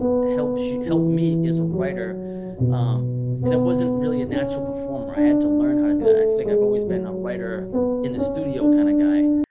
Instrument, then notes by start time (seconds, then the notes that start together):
tuba
0.00 B3
0.86 E3
1.72 F#3
2.59 B2
3.42 B3
4.32 C#4
5.14 D4
6.01 A3
6.44 G#3
6.86 F#3
7.73 B3
8.17 C#4
8.59 D4